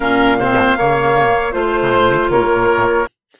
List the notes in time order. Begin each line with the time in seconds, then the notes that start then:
0.00 A#2 C#4 A#4 F5
0.39 C4 C5
0.76 A#3 C#5
1.52 A3 F4 C5
2.29 A#3 A#4 C#5